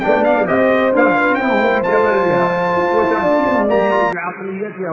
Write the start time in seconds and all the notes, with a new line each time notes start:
0.00 B3 D4 D5 G5
0.24 F5
0.46 C4 G4 C5 D#5
0.92 D4 F4 F5
1.15 B4
1.34 C4 E4 C5 G5
1.61 A#3
1.83 A3 F4 A5
2.09 G3
2.29 F3
2.76 F4
3.00 E4
3.21 D4 D5
3.45 C4
3.69 A#3 G4 A#5
3.90 F4